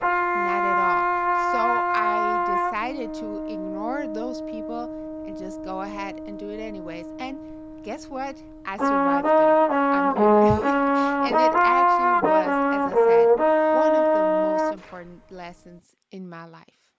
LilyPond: \new Staff \with { instrumentName = "trombone" } { \time 4/4 \tempo 4 = 130 f'1~ | f'2 dis'2~ | dis'1~ | dis'1~ |
dis'2. cis'4 | dis'4 cis'4 gis4 cis'4~ | cis'8 dis'8 f'4. dis'8 cis'4 | ais4 dis'2. | }